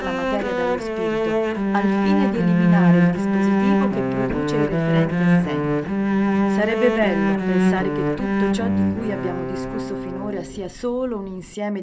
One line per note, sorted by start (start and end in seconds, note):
0.00 0.39 C4
0.41 0.78 B3
0.78 1.55 A3
1.55 2.33 G3
2.37 3.15 F3
3.15 3.91 G3
3.91 4.30 C3
4.32 4.70 D3
4.70 5.09 E3
5.10 5.44 F3
5.44 5.83 D3
5.87 6.63 G3
6.63 7.02 A3
7.04 7.38 G3
7.38 7.77 F#3
7.79 8.18 D3
8.19 8.57 G3
8.59 8.95 G2
8.95 10.51 C3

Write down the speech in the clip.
la materia dallo spirito, al fine di eliminare il dispositivo che produce i referenti assenti. Sarebbe bello pensare che tutto ciò di cui abbiamo discusso finora sia solo un insieme